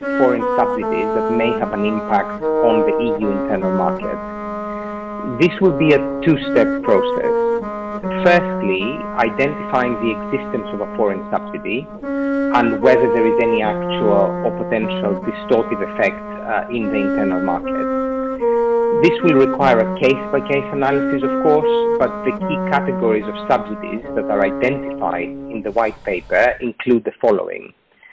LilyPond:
\new Staff \with { instrumentName = "bassoon" } { \time 4/4 \tempo 4 = 75 cis'8 b8 a4 gis4 dis4 | cis8 fis8 gis2 cis4 | cis'8 b8 ais8 gis8 fis4 gis4~ | gis2. cis'4 |
ais4 f4. fis8 gis4~ | gis4 cis'4 c'4 ais4 | c'8 fis8 gis4 cis'8 c'8 ais8 gis8 | fis4 gis4 cis2 | }